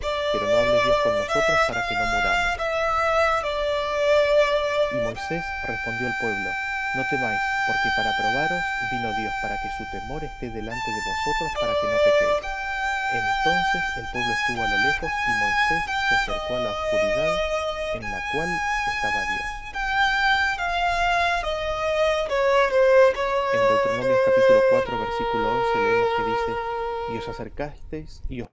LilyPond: \new Staff \with { instrumentName = "violin" } { \time 4/4 \tempo 4 = 70 d''4. e''8 f''4 e''4 | d''2 g''2~ | g''1~ | g''8 a''4 d''4 g''4.~ |
g''8 gis''8 g''8 gis''4 g''8 dis''4~ | dis''4 gis''2 g''4 | f''4 dis''4 cis''8 c''8 cis''4 | c''4 ais'2. | }